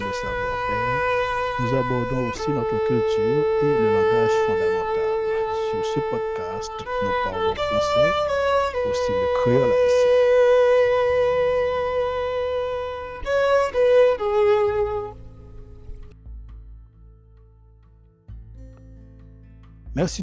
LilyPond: \new Staff \with { instrumentName = "violin" } { \time 4/4 \tempo 4 = 127 b'1~ | b'4 a'2.~ | a'1~ | a'2~ a'8 b'4 a'8 |
d''4. cis''4 b'4.~ | b'1~ | b'1 | cis''4 b'4 gis'2 | }